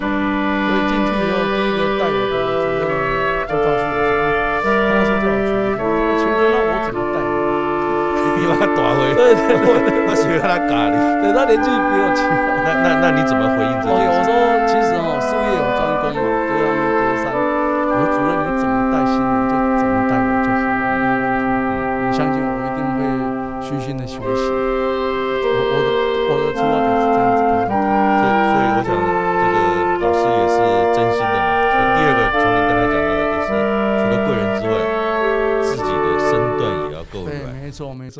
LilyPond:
<<
  \new Staff \with { instrumentName = "flute" } { \time 4/4 \tempo 4 = 52 d''2 e''4 f''4 | e''2 d''2 | e''4 f''4 g''4 e''4 | f''4 e''8 d''8 c''4 d''4 |
e''1~ | e''2. f''4 | g''4 a''4 f''4 g''4 | f''8 e''2~ e''8 d''4 | }
  \new Staff \with { instrumentName = "oboe" } { \time 4/4 b'2~ b'8 cis''8 d''4~ | d''4 cis''4 a'2~ | a'2 g'2 | a'4 b'4 a'4. g'8~ |
g'1~ | g'4 c''2. | ais'4 a'4 d''2~ | d''2 cis''4 a'4 | }
  \new Staff \with { instrumentName = "clarinet" } { \time 4/4 d'4 g'2 a'4 | ais'8 g'8 e'8 a'8 f'2 | e'4 d'2 c'4~ | c'4 b4 e'4 d'4 |
c'1~ | c'4 g'2 c'4 | d'8 e'8 f'2 ais'4 | a'4 ais'4 a'8 g'8 fis'4 | }
  \new Staff \with { instrumentName = "bassoon" } { \time 4/4 g2 e4 d4 | g4 a4 d4 d'4 | cis'4 d'4 b4 c'4 | a4 gis4 a4 b4 |
c'2 c2~ | c4 c'4 ais4 a4 | g4 f4 ais4. c'8 | d'4 g4 a4 d4 | }
>>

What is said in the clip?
嗯所以进去以后，第一个带我的主任就告诉我说，他那时候叫我权哥，他说：“哎，权哥，那我怎么带你啊？你比我大回，对对对，我喜欢他咖喱， 对他年纪比我轻。那那那你怎么回应这件事？我说其实哦，术业有专攻嘛，隔行如隔山。我说主任，你怎么带新人就怎么带我就好了，没有问题。嗯，你相信我，我一定会虚心的学习。”我我的我的出发点是这样子跟他谈，所以所以我想这个老师也是真心的嘛。所以第二个从您刚才讲到的，就是除了贵人之外，自己的身段也要够软。没错没错。